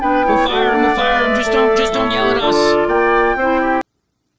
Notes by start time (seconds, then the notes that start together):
0.00 B3 D4 B4 G5
0.24 E4 C#5
0.48 A3 F#4 D5 F#5
0.71 D4
0.96 G#3 B4 F5
1.20 E5
1.43 A3 A4
1.91 A2 C#5
2.19 G4
2.40 D3 F4 A4 D5
2.87 A#3 D5 G5
3.35 C4 E4 C5
3.60 G4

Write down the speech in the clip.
We'll fire him. We'll fire him. Just don't, just don't yell at us."